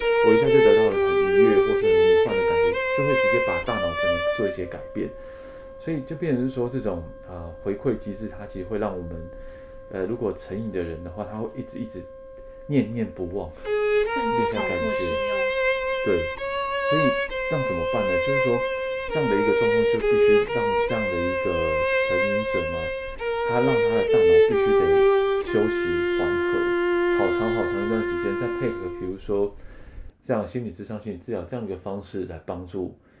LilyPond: \new Staff \with { instrumentName = "violin" } { \time 4/4 \tempo 4 = 66 ais'8 a'8 g'4 a'8 ais'8 c''4 | d''4 c''2.~ | c''1~ | c''2. gis'8 ais'8 |
c''2 cis''4 c''4~ | c''4 ais'4 gis'8 ais'8 c''4~ | c''4. ais'4 a'8 g'4 | f'1 | }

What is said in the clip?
我一下就得到了很愉悦或是很迷幻的感觉，就会直接把大脑整个做一些改变，所以就变成是说这种啊、呃、回馈机制，它其实会让我们，呃，如果成瘾的人的话，他会一直一直念念不忘，甚至重复使用。对，所以那怎么办呢？就是说这样的一个状况，就必须让这样的一个成瘾者嘛，他让他的大脑必须得。休息缓和，好长好长一段时间，再配合，比如说这样心理智商、心理治疗这样一个方式来帮助